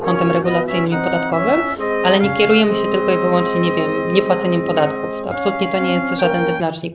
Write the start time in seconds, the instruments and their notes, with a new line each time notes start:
0.00 tuba A#3, trombone C#4, horn F#4, trumpet C#5
0.43 tuba B3, trombone B3, trumpet D#5
0.67 trombone C#4, trumpet E5
0.89 tuba C4, trombone D#4, horn G#4, trumpet F#5
1.32 tuba C#4, trombone C#4, trumpet E5
1.76 tuba G#3, trombone C4, trumpet D#5
2.19 tuba C#3, trombone C#4, trumpet F5
2.63 tuba G#3, trombone C4, trumpet D#5
5.30 tuba C#4, trombone C#4, trumpet F5
5.75 tuba C4
6.17 tuba A#3, horn A#4, trumpet G5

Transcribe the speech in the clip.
kątem regulacyjnym i podatkowym, ale nie kierujemy się tylko i wyłącznie, nie wiem, niepłaceniem podatków. Absolutnie to nie jest żaden wyznacznik.